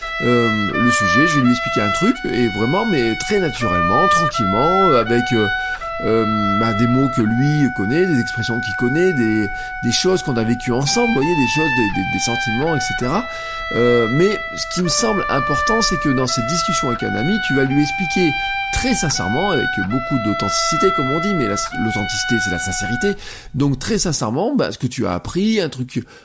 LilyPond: \new Staff \with { instrumentName = "oboe" } { \time 4/4 \tempo 4 = 83 e''4 d''4 e''4 fis''4~ | fis''4 d''4 e''4 fis''4 | e''2 fis''2~ | fis''2. g''8 a''8~ |
a''8 g''4 fis''8 e''2~ | e''8 d''2 e''4 fis''8~ | fis''8 g''2 fis''4 e''8~ | e''2 fis''2 | }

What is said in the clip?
le sujet, je vais lui expliquer un truc, et vraiment, mais très naturellement, tranquillement, avec euh, bah, des mots que lui connaît, des expressions qu'il connaît, des, des choses qu'on a vécues ensemble, vous voyez, des choses, des, sentiments, etc. Euh, mais ce qui me semble important, c'est que dans cette discussion avec un ami, tu vas lui expliquer très sincèrement, avec beaucoup d'authenticité comme on dit, mais l'authenticité c'est la sincérité, donc très sincèrement, bah, ce que tu as appris, un truc